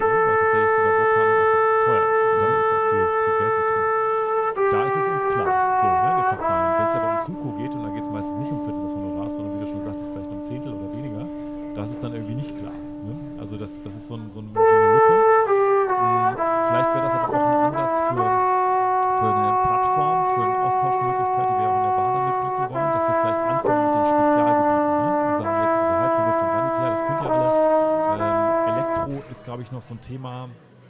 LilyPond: \new Staff \with { instrumentName = "trombone" } { \time 4/4 \tempo 4 = 66 a'1~ | a'4 g'4 fis'4 e'4 | d'1~ | d'1 |
a'4 g'8 fis'8 e'4 d'8 e'8 | fis'1~ | fis'4 e'4 d'2 | e'2 dis'4 e'4 | }